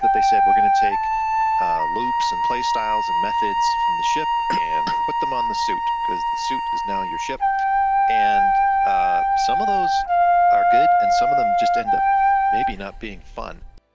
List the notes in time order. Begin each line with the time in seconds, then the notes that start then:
0.00 G5
0.90 A5
1.78 A#5
7.39 G5
10.05 F5
11.84 G5